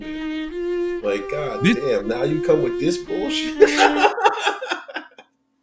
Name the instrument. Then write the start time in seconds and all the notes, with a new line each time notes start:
viola
0.00 D#4
0.50 F4
1.04 G4
2.03 F4
3.07 D#4
3.55 D4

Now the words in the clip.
with. Like, god This, damn, now you come with this bullshit?